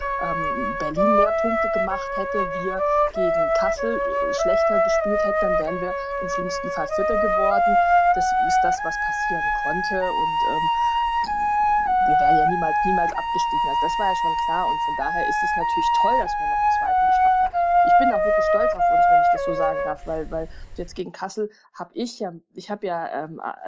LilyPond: \new Staff \with { instrumentName = "flute" } { \time 4/4 \tempo 4 = 96 cis''4. d''8 e''4 cis''4~ | cis''8 d''8 e''4 cis''4 e''4 | dis''4 cis''2 dis''4 | f''4 fis''4 gis''2 |
ais''2 gis''4 fis''4 | gis''4 ais''2. | gis''4 ais''4 gis''4 fis''4 | f''4 dis''4 f''4 cis''4 | }